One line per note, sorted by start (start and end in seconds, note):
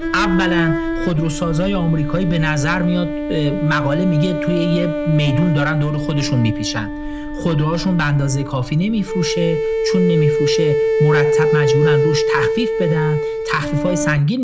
0.00 1.13 E4
1.15 9.06 D4
9.06 13.59 A4
13.60 14.16 D4